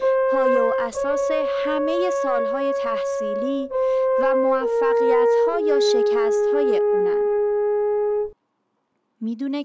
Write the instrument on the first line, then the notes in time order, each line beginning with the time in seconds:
horn
0.00 C5
0.93 C#5
3.70 C5
4.61 A#4
5.51 G#4